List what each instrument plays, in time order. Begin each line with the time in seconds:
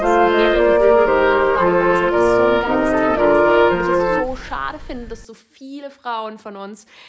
0.00 bassoon A3, clarinet F4, oboe C5, flute F5
0.31 flute D#5
0.55 bassoon A#3, flute D5
0.79 clarinet G4, oboe A#4
0.95 clarinet G#4
1.06 bassoon D#3, clarinet G4, flute C5
1.59 bassoon F3, clarinet F4, oboe A4
2.11 bassoon A#2, oboe A#4, flute D5
2.64 bassoon C3, clarinet D#4, flute D#5
2.92 oboe A4
3.16 bassoon D3, clarinet F4, oboe A#4, flute D5
3.45 bassoon D#3
3.69 bassoon F3, flute C5
3.98 oboe A4
4.07 clarinet D#4